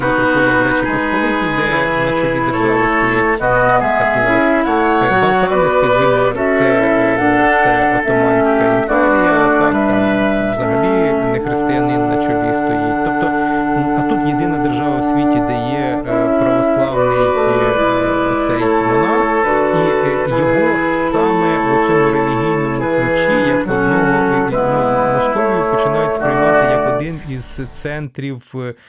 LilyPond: <<
  \new Staff \with { instrumentName = "flute" } { \time 4/4 \tempo 4 = 71 b'2. cis''4 | dis''8 e''4 fis''4 d''4 e''8~ | e''8 fis''4 e''4 d''4 e''8~ | e''4. fis''2~ fis''8~ |
fis''2. e''4 | d''2 cis''4 b'4~ | b'4 cis''2 b'4 | a'4 b'4 cis''4 d''4 | }
  \new Staff \with { instrumentName = "oboe" } { \time 4/4 fis'4 gis'2 a'4 | fis'8 gis'4 cis''4 b'4 a'8~ | a'2 g'8 fis'4 b'8~ | b'8 a'2.~ a'8~ |
a'1 | b'2 a'2 | gis'4 a'2 gis'4 | fis'4 e'2 fis'4 | }
  \new Staff \with { instrumentName = "clarinet" } { \time 4/4 dis'2 e'2 | b4 e'4 fis'4 g'8 fis'8 | e'8 d'4 cis'4 d'4.~ | d'8 cis'4 d'2~ d'8~ |
d'2. e'4 | fis'4 e'2 fis'4 | e'2.~ e'8 d'8 | cis'4 b4 a2 | }
  \new Staff \with { instrumentName = "bassoon" } { \time 4/4 b4 gis4 e4 a4 | b8 gis8 cis'8 a8 fis8 b4 cis'8~ | cis'8 d'4 a4 b8 a8 g8~ | g8 a4 d2~ d8~ |
d4. d'4. cis'4 | b8 a8 gis4 a4 d4 | e4 a2 e4 | fis4 gis4 a4 d4 | }
>>